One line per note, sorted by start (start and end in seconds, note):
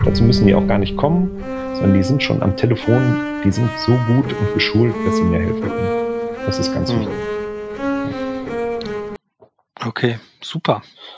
0.01 1.40 G3
1.40 2.81 C4
2.81 3.52 D4
3.53 4.23 D#4
4.24 4.93 G#3
4.93 5.63 A3
5.67 6.35 A#3
6.35 7.06 C4
7.08 7.76 G#3
7.76 8.11 C#4
8.11 8.46 C4
8.48 8.84 A#3
8.84 9.16 G#3